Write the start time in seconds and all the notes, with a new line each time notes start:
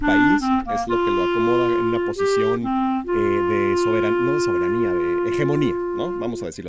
0.01 D4
0.40 C4
0.65 A#3
0.87 F4
2.15 G4
2.61 C4
3.04 F4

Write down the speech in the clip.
país es lo que lo acomoda en una posición eh, de soberanía, no de soberanía, de hegemonía, ¿no? Vamos a decirlo